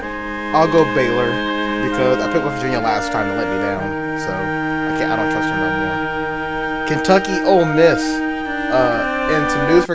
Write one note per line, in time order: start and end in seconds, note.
0.00 2.82 G#3
0.00 2.81 D#4
0.00 2.82 C5
0.00 1.89 G#5
1.91 3.77 F5
2.82 3.77 A#3
2.82 3.76 D4
2.82 8.93 A#4
3.77 7.05 D#3
3.77 8.91 D#4
3.77 7.52 G5
7.05 8.45 D#4
7.54 8.00 F5
8.00 9.86 G5
8.45 8.92 D4
8.91 9.39 C4
8.91 9.85 D4
8.91 9.86 D5
9.39 9.86 B3